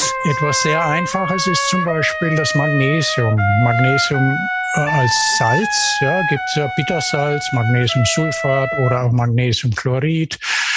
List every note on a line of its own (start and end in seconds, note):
0.00 1.10 C5
1.10 1.85 C#5
1.86 3.36 D#5
3.37 4.12 F5
4.12 4.86 F#5
4.86 5.61 A5
5.61 6.35 G#5
6.35 7.85 F#5
7.88 8.99 E5